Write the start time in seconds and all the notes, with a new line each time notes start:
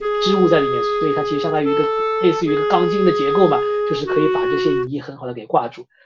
0.00 G#4
1.62 A4
2.45 G#4
4.04 F#4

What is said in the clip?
织物在里面，所以它其实相当于一个类似于一个钢筋的结构嘛，就是可以把这些泥很好的给挂住。